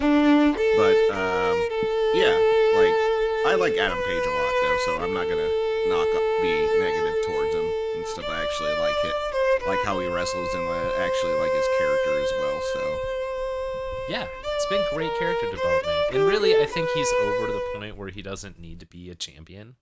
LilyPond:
\new Staff \with { instrumentName = "violin" } { \time 4/4 \tempo 4 = 108 d'4 a'4 ais'4 a'4~ | a'2. b'4~ | b'4 a'2.~ | a'2~ a'8. d''4~ d''16~ |
d''8. c''8 b'8 c''2~ c''16~ | c''1~ | c''2 d''4 ais'4 | c''8 d''8 g'8 a'8 b'2 | }